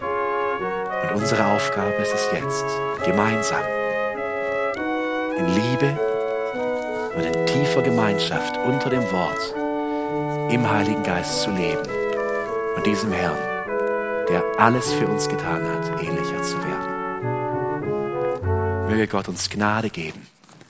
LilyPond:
<<
  \new Staff \with { instrumentName = "trumpet" } { \time 4/4 \tempo 4 = 101 cis''4. dis''8 e''4 dis''4 | cis''4 e''4 dis''4 e''4 | fis''4 gis''4 fis''2 | e''2 fis''4 e''4 |
fis''1 | e''8 d''8 cis''4 d''4 b'4 | cis''4 b'2 cis''4 | a'4 gis'8 fis'8 gis'4 fis'4 | }
  \new Staff \with { instrumentName = "horn" } { \time 4/4 gis'4 ais'8 c''8 cis''4 c''4 | gis'4 cis''4 c''4 cis''4 | b'2 cis''4 b'8 a'8 | gis'2 b'4. a'8~ |
a'2. d''8 cis''8 | b'4 a'2 b'4~ | b'8 a'4. gis'2 | fis'2 f'4 cis'4 | }
  \new Staff \with { instrumentName = "trombone" } { \time 4/4 f'4 fis'4 gis'4. fis'8 | e'4 gis'2. | fis'4 e'2 dis'4 | b2 d'4 e'4 |
d'1 | e'2 fis'4 e'4~ | e'4 fis'4 e'4 cis'4~ | cis'4 d'4 gis8 b8 a4 | }
  \new Staff \with { instrumentName = "tuba" } { \time 4/4 cis'4 fis4 cis4 gis4 | cis4 cis'4 gis4 cis'4 | dis'4 e'4 a4 b4 | e2 b4 cis'4 |
d'4 d4 d'8 cis'8 b8 a8 | gis4 a8 g8 fis4 gis4 | a4 d4 e4 f4 | fis4 b,8 cis16 d16 cis4 fis,4 | }
>>